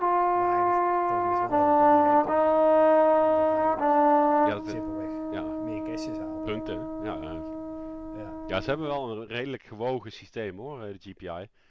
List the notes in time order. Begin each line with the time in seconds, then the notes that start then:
0.00 F4
1.50 D4
2.27 D#4
3.78 D4
4.51 D#4